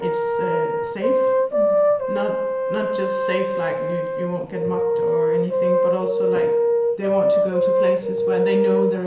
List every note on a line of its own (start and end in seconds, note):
0.00 1.00 A#4
1.00 1.50 C5
1.51 2.00 D5
2.00 4.50 C5
4.51 5.49 A#4
5.49 5.99 C5
6.00 7.00 A#4
7.01 7.51 D5
7.51 8.01 C5
8.03 8.99 A#4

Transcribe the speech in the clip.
it's uh, safe. Not not just safe like you, you won't get mocked or anything, but also like they want to go to places where they know there